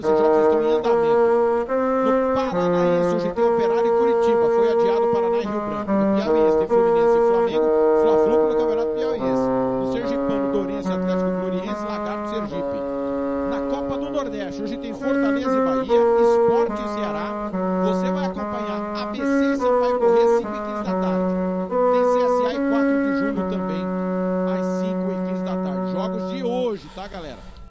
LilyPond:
\new Staff \with { instrumentName = "bassoon" } { \time 4/4 \tempo 4 = 72 dis4 ais4 c'4 f4 | ais2~ ais8 gis8 g8 dis8 | ais4 dis2 c4 | cis4 fis4 gis4 cis4~ |
cis2 cis'8 c'8 ais4 | gis4 fis4 gis4 cis'8 b8 | ais8 gis8 fis4 b4 cis'4 | fis1 | }